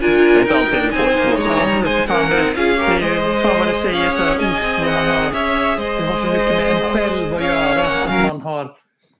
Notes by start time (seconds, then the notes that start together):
0.00 D4 F4 A#4 G#5
0.44 D#4 G5
0.71 D4
0.90 C4 C5 G#5
1.17 A#3
1.36 G#3 C#5 A#5
1.61 G3
1.84 G#3 C5 G#5
2.06 A#3 C#4 A#4 F#5
2.32 C4 D#4
2.55 C#4 F4 G#4 F5
2.76 G4 A#4
2.99 G#3 G#4 C5 D#5
3.92 C#4 C#5 F5
4.14 F#5
4.38 D#5 G#5
4.61 C4
4.86 F#5
5.32 C#4 C#5 E5
5.77 G#3 C5 D#5
7.38 C#4 C#5 F5
7.83 A#3 C#4 F#5
8.07 F#3 A#4 F5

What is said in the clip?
det är inte alltid det vi får oavsett ja, vad. För fan, det, det är fan vad det säger så här, uff, vad man har. Det har så mycket med en själv att göra att man har